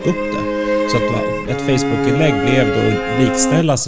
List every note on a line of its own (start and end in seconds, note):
0.00 1.47 G#3
0.00 1.46 D#4
0.00 1.45 C5
0.00 1.46 C5
1.45 2.19 C#3
1.45 2.90 C#4
1.45 3.62 G#4
1.45 3.62 F5
2.19 2.92 C#4
2.90 3.62 C4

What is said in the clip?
upp det. Så att ett Facebook-inlägg blev då likställas